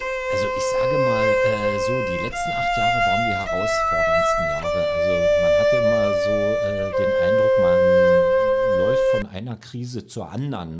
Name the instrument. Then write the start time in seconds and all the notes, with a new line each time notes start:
violin
0.00 C5
2.31 F5
3.46 E5
4.62 D5
6.92 C5